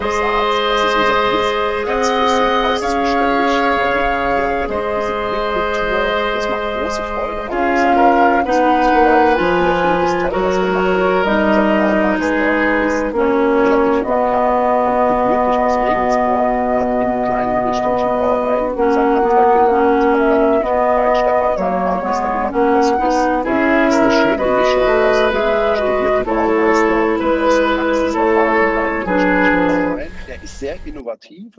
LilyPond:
<<
  \new Staff \with { instrumentName = "flute" } { \time 4/4 \tempo 4 = 64 dis''2 fis''4 f''4~ | f''4 dis''2. | f''4 fis''4 gis''4 cis''4 | dis''4 b'4 cis''4 dis''4~ |
dis''1 | fis''4. e''8 dis''4 cis''4 | fis''4 e''4 dis''4 e''8 dis''8 | cis''4 b'4 cis''4 b'4 | }
  \new Staff \with { instrumentName = "oboe" } { \time 4/4 c''2 dis''4 cis''4~ | cis''4 c''2. | gis'8 ais'8 b'2 ais'4~ | ais'4 gis'4 fis'2~ |
fis'1~ | fis'1~ | fis'4 gis'8 ais'8 b'2 | a'4 b'4 a'4 gis'4 | }
  \new Staff \with { instrumentName = "clarinet" } { \time 4/4 gis'1~ | gis'1 | f'4 dis'4 f'4 fis'4 | dis'2 cis'4 b4~ |
b1 | cis'8 b8 cis'4 b4 ais8 b8 | cis'8 dis'8 e'4 fis'4 gis'8 fis'8 | e'2. d'4 | }
  \new Staff \with { instrumentName = "bassoon" } { \time 4/4 gis2 c'4 cis'4 | cis4 gis2. | cis'4 b8 ais8 f4 fis4 | g4 gis4 ais4 b4~ |
b4 b,2 b4 | ais2 b4 fis8 gis8 | ais8 b8 cis'4 b8 a8 gis4 | a4 gis4 a8 gis8 fis8 f8 | }
>>